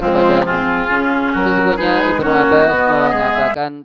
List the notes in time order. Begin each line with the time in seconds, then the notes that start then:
0.00 F3 G#3 C4 F4
0.44 C4 F4 G#4
0.89 C#3 C#4
1.32 F#3 F#4 A#4
1.76 G#3 D#4 G#4 B4
2.21 A#3 C#4 F#4 C#5
2.65 B3 D#5
3.09 G#3 G#4
3.34 E5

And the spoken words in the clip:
kepadanya, sesungguhnya Ibnu Abbas mengatakan